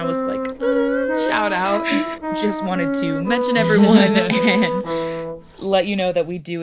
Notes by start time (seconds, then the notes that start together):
0.00 C4
0.59 C#4
1.07 D#4
1.64 E4
2.21 D#4
2.70 C#4
3.24 B3
3.75 A3
4.29 B3
4.83 E3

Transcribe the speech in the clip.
i was like. Shout out. just wanted to mention everyone and let you know that we do